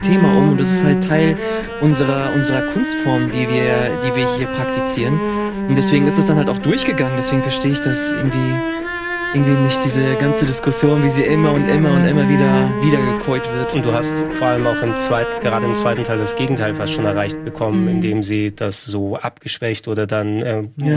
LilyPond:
\new Staff \with { instrumentName = "cello" } { \time 4/4 \tempo 4 = 109 g4 fis4 g8 a8 ais8 c'8 | d'4 dis'4 a4 b4 | c'4 gis4 g2 | c'2 d'4 e'4 |
f'4 c'4 a4 ais4~ | ais8 gis8 g8 f8 g4 gis4 | ais4 dis4 dis'8 d'8 c'8 ais8 | gis4 ais4 dis2 | }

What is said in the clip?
Thema um und das ist halt Teil unserer unserer Kunstform, die wir die wir hier praktizieren. Und deswegen ist es dann halt auch durchgegangen. Deswegen verstehe ich das irgendwie irgendwie nicht diese ganze Diskussion, wie sie immer und immer und immer wieder wiedergekäut wird. Und du hast vor allem auch im zweiten, gerade im zweiten Teil das Gegenteil fast schon erreicht bekommen, Mhm. indem sie das so abgeschwächt oder dann äh, Ja.